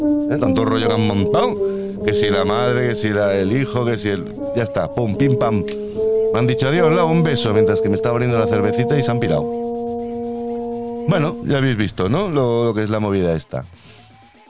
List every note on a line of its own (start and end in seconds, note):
0.00 0.39 D4
0.42 0.80 C4
0.80 1.18 A#3
1.18 1.56 G#3
1.56 1.95 G3
1.99 4.36 G#3
4.36 5.14 C#4
5.14 5.93 G#3
5.94 6.73 A3
6.74 7.51 A#3
7.51 8.28 A3
8.28 11.43 A#3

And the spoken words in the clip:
¿eh? Tanto rollo que han montado, que si la madre, que si la- el hijo, que si el... Ya está, pum, pim, pam. Me han dicho adiós, Lau, un beso, mientras que me estaba abriendo la cervecita y se han pirado. Bueno, ya habéis visto, ¿no? Lo, que es la movida esta.